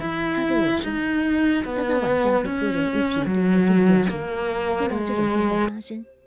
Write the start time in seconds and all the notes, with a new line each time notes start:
0.00 E4
0.83 D#4
1.65 B3
2.45 C#4
3.25 F#3
4.08 A#3
4.90 G#3